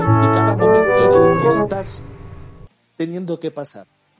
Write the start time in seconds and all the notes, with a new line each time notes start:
0.00 A2 C#4 E4 A4
0.57 F#3 A3 A4 D5
0.84 G3 B3 G4
0.99 F#3
1.12 E3 C#5
1.38 C#3 A#3 E4
1.53 G#3